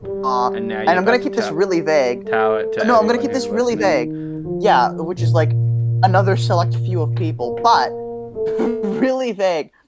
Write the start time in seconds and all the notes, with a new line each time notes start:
0.02 G3
2.24 A3
2.95 A#3
3.70 D#3
4.44 F3
5.17 A#2
7.40 A#3
8.34 A3